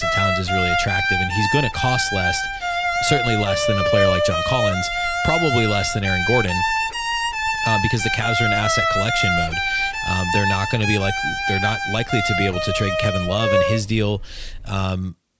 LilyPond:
\new Staff \with { instrumentName = "violin" } { \time 4/4 \tempo 4 = 139 e''4 f''4 g''4 a''4 | g''2 f''2 | d''2 dis''4 f''4~ | f''2 g''4 a''4 |
ais''4 a''4. g''8 f''4 | e''4 f''4 g''4 a''4~ | a''4 gis''8 g''2~ g''8 | f''4 dis''2 cis''4 | }